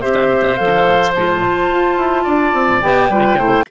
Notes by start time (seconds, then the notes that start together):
0.00 C4 G4 C5 E5
0.55 F3 A4 F5
1.14 F4 A5
1.70 F4
1.96 E4
2.23 D4 D5
2.53 C4
2.82 B3 G4 G5
3.09 G3 F4 B4
3.37 A3 E4 C5